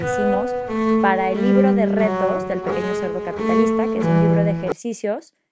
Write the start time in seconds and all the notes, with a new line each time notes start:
0.00 B3
0.68 A3
1.36 G3
2.00 F#3
2.71 G#3
3.39 A3
4.01 E3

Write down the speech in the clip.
hicimos para el libro de retos del pequeño cerdo capitalista, que es un libro de ejercicios,